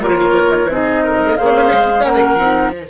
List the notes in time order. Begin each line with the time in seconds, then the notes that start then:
0.00 A#3 F4 A#4 C#5
0.68 C4 D#4 G#4 D#5
1.04 A#4
1.36 A#3 G#4 C5 F5
1.71 G#3
2.04 A#3 C#4 A#4 F#5
2.37 C4 D#4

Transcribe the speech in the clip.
morenito es Alberto. Sí, es Y esto no me quita de que